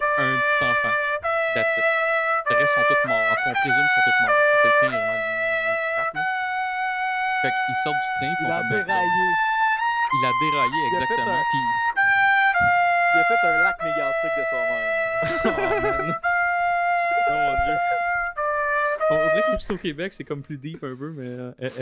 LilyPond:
\new Staff \with { instrumentName = "trumpet" } { \time 4/4 \tempo 4 = 98 d''2 e''2 | d''4 e''8 fis''16 g''16 fis''4 d''4 | e''2 fis''2~ | fis''2~ fis''8 a''4. |
ais''8 c'''4 ais''2 g''8~ | g''8 f''2 e''4.~ | e''2~ e''8 f''4.~ | f''2 d''4 dis''4 | }